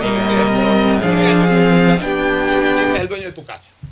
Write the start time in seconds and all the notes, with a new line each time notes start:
0.00 G3 A#3 A#4 D#5
0.51 C4
1.00 F3 D4 G#4 F5
1.47 C4
2.00 B3 D4 G4 G5